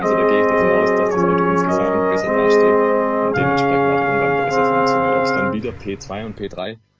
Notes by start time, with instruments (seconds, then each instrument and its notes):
0.00 tuba G#3, trombone C4, horn G#4, trumpet D#5
0.59 tuba F#3
1.10 tuba F3, trombone C#4, trumpet C#5
1.67 tuba F#3, horn A#4, trumpet D#5
2.24 tuba G#3, trombone C4, horn G#4
3.33 tuba C#3, trombone C#4, trumpet F5
4.47 trombone C4